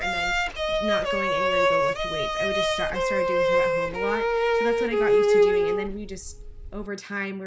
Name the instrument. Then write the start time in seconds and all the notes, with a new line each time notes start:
violin
0.00 F5
0.55 D#5
1.04 C#5
1.95 D#5
2.93 C5
3.94 A#4
4.90 G#4